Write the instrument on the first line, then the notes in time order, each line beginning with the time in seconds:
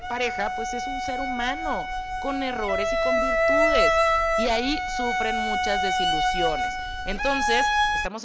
violin
0.00 F#5
2.68 E5
4.49 F#5
7.18 G#5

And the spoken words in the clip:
pareja pues es un ser humano con errores y con virtudes. Y ahí sufren muchas desilusiones. Entonces, estamos